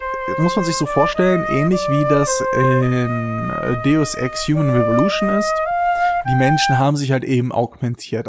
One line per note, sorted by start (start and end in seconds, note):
0.00 0.85 C5
0.85 1.13 D5
1.13 1.70 D#5
1.71 2.26 D5
2.26 2.81 C5
2.81 4.51 D#5
4.54 5.09 D5
5.09 5.65 D#5
5.65 6.22 F5
6.24 6.81 G5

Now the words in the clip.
muss man sich so vorstellen, ähnlich wie das in Deus Ex Human Revolution ist. Die Menschen haben sich halt eben augmentiert.